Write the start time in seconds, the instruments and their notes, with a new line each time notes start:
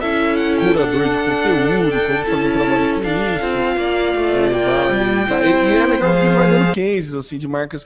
0.00 cello C#4, viola E4, violin A4 E5
0.36 violin F#5
0.58 violin G5
0.75 cello D4, viola D4, violin F#5
1.90 violin G5
2.23 cello C#4, viola E4, violin A5
3.03 viola D4, cello D4, violin F5
3.40 cello C4, viola F4
3.76 cello A#3, violin D5
4.15 cello A3
4.51 cello A#3, violin G5
4.90 cello G3
5.27 cello C4, viola E4, violin C5
6.00 cello F3, viola G#4, violin F5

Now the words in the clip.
curador de conteúdo, como fazer um trabalho com isso. Né, vai dar, ele, e é legal que ele vai dando cases assim de marcas